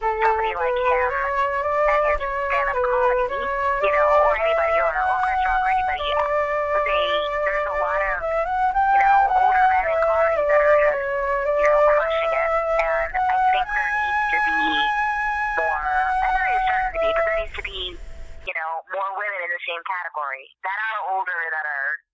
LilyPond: \new Staff \with { instrumentName = "flute" } { \time 4/4 \tempo 4 = 110 a'4 b'4 cis''4 d''4 | cis''4 b'4 cis''4 d''4 | e''4 fis''2 d''4~ | d''2. e''8 fis''8 |
g''4 fis''4 e''4 d''4 | cis''4 d''4 e''2 | fis''4 gis''2.~ | gis''4 fis''2 e''4 | }